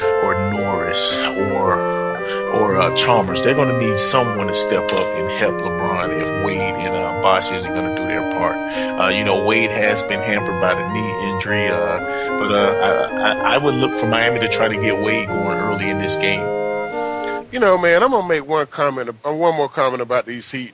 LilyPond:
<<
  \new Staff \with { instrumentName = "trumpet" } { \time 4/4 \tempo 4 = 110 f''2 e''4 d''4~ | d''4 c''4 dis''4 d''4 | c''2 d''4 dis''4 | f''2 g''2 |
gis''2 f''8 fis''8 gis''4 | ais''4 gis''4 f''4 g''4 | gis''4 g''4 f''4 dis''4 | f''4 g''4 f''2 | }
  \new Staff \with { instrumentName = "horn" } { \time 4/4 c''4 d''4. c''4. | b'4 g'4 c''4. b'8 | c''2 gis'4 ais'4~ | ais'1 |
c''2 cis''4 b'4 | ais'4 c''4 gis'4 cis''4 | c''4 ais'8 c''8 d''8 c''8 ais'4 | gis'4 g'4 c''4 ais'8 gis'8 | }
  \new Staff \with { instrumentName = "trombone" } { \time 4/4 a'4 g'4. a'16 ais'16 a'4 | g'8 f'8 dis'4 g'4.~ g'16 f'16 | dis'2 f'4 g'4 | d'2 dis'2~ |
dis'2 cis'8 dis'8 f'4~ | f'4 dis'4 cis'8 f'8 ais'4 | dis'8 f'8 g'8 gis'8 ais'4 dis'4 | d'4 dis'2 d'4 | }
  \new Staff \with { instrumentName = "tuba" } { \time 4/4 a4 b4 c'4 f4 | g4 c4 c'4 g4 | gis4. g8 f4 dis4 | ais2 dis'4 d'4 |
c'4 gis4 ais4 f4 | fis4 gis4 cis'8 c'8 ais4 | c'8 d'8 dis'4 ais8 gis8 g4 | f4 dis4 gis4 ais4 | }
>>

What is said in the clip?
or Norris or or uh, Chalmers, they're going to need someone to step up and help LeBron if Wade and uh, Bosh isn't going to do their part. Uh, you know, Wade has been hampered by the knee injury, uh, but uh, I, I, I would look for Miami to try to get Wade going early in this game. You know, man, I'm gonna make one comment, uh, one more comment about these Heat,